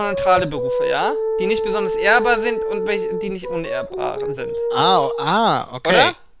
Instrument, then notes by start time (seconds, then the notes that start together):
horn
0.00 C#5
0.51 B4
0.98 A4
3.42 B4
3.63 C#5
3.90 F#4
4.12 G#4
4.37 A#4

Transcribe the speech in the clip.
neutrale Berufe, ja? Die nicht besonders ehrbar sind und welche, die nicht unehrbar sind. Ah, ah, okay. Oder?